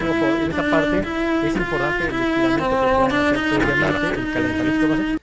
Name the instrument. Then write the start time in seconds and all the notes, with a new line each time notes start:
cello
0.00 E4
0.51 D4
1.03 E4
1.58 F4
2.10 E4
2.59 C4
3.10 D4
3.34 D#4
3.63 F4
3.88 D4
4.14 D#4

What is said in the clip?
ojo, en esa parte es importante el estiramiento que puedan hacer previamente, Ah, claro. el Sí, calentamiento sí, sí. que puedan hacer.